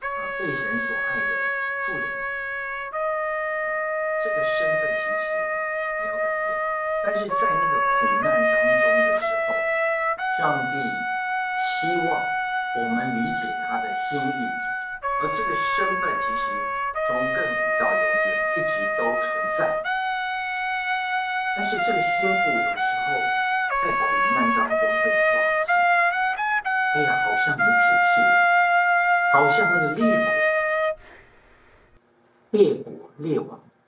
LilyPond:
\new Staff \with { instrumentName = "trumpet" } { \time 4/4 \tempo 4 = 62 cis''2. dis''4~ | dis''2.~ dis''8 cis''8~ | cis''8 dis''4 e''4 fis''4.~ | fis''2.~ fis''8 cis''8~ |
cis''4. dis''2~ dis''8~ | dis''8 fis''2 f''4 fis''8~ | fis''8 cis''4 dis''4 f''8 fis''16 gis''16 fis''8~ | fis''8 f''2~ f''8 dis''4 | }